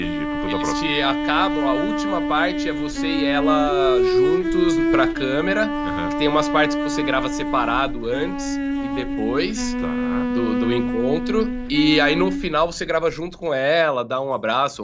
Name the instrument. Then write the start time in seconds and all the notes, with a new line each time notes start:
viola
0.00 D4
2.95 C#4
3.68 F#4
4.41 E4
5.14 D4
8.11 C#4
9.54 B3
11.72 C#4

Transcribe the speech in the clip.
entendi, por conta Eles própria. te acabam, a última parte é você e ela juntos pra câmera, que tem umas partes que você grava separado antes e depois Tá. do, do encontro, e aí no final você grava junto com ela, dá um abraço,